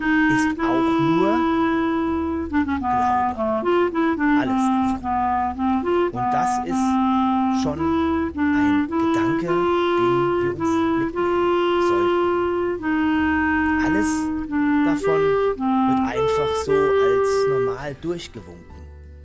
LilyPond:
\new Staff \with { instrumentName = "clarinet" } { \time 4/4 \tempo 4 = 108 dis'4 e'2.~ | e'8 d'16 cis'16 b4 a8 f'8 e'8 d'8 | c'4 b4 c'8 f'8 b4 | c'2 e'4 d'4 |
e'4 f'2 e'4 | f'2. dis'4~ | dis'2 d'4 g'4 | c'4 a'4 g'2 | }